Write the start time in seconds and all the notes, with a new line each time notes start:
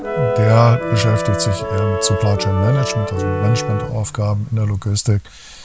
0.00 G#3 B3 B4 E5
0.77 E3 E4 D5
1.57 A3 A4 C#5
2.34 F#3 D4 D5
2.73 E4
3.13 D3 F#4 B4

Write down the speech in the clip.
Der beschäftigt sich eher mit Supply Chain Management, also mit Managementaufgaben in der Logistik.